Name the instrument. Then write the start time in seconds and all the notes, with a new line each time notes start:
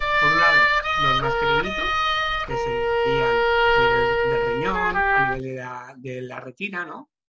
oboe
0.00 D5
0.83 D#5
1.22 A#4
1.63 D#5
2.49 A#4
4.74 G#4
4.93 G4